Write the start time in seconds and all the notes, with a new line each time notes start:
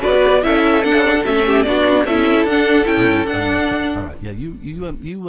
0.00 B3 F#4 B4 D5
0.42 C#4 E4 A4 E5
0.83 D4 F#5
1.25 A3 C#4 E5
1.45 G4
1.62 B3 D4 F#4 D5
2.04 C#4 E4 A4 E5
2.44 D4 F#5
2.85 C#4 E4 G5
3.25 D4 F#5